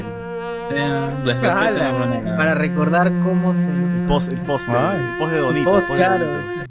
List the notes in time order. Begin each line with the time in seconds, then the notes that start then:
0.00 A#3
1.11 C4
2.23 F3
4.44 F4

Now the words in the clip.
No. Para recordar cómo se lo. El post, el post, de, Ay. el post de Donito. El el post, post de claro, Donito.